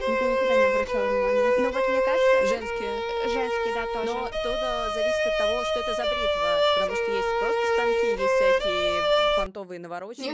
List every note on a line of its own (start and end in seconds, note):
0.00 0.86 C5
0.87 1.71 B4
1.71 2.57 C5
2.60 4.31 A#4
4.31 6.03 D#5
6.03 6.88 D5
6.88 8.17 A#4
8.17 8.59 C5
8.59 9.45 D5